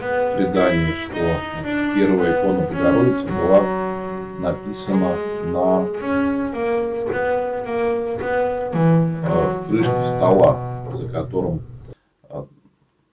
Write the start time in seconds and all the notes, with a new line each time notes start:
0.00 B3
0.56 E4
1.12 D#4
1.63 D4
2.17 B3
2.72 C#4
3.29 F#3
4.92 G#3
6.00 C#4
6.53 A#3
7.12 B3
7.65 A#3
8.20 B3
8.73 E3
9.29 F#3
9.83 B2